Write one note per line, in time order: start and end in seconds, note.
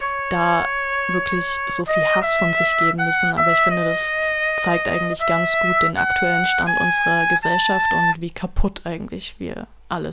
0.00 1.85 C#5
1.86 2.21 D#5
2.21 2.95 E5
2.97 3.34 F#5
3.36 3.70 E5
3.70 5.18 D#5
5.19 5.93 E5
5.95 6.66 F#5
6.66 7.40 G#5
7.41 8.14 A5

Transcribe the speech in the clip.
da wirklich so viel Hass von sich geben müssen, aber ich finde, das zeigt eigentlich ganz gut den aktuellen Stand unserer Gesellschaft und wie kaputt eigentlich wir alle